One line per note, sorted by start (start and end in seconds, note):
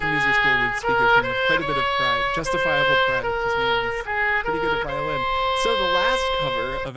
0.00 0.81 G#4
0.83 1.22 A#4
1.22 1.60 C5
1.60 2.41 C#5
2.45 3.22 C5
3.22 4.03 A#4
4.05 4.44 G#4
4.44 4.84 A#4
4.88 6.88 C5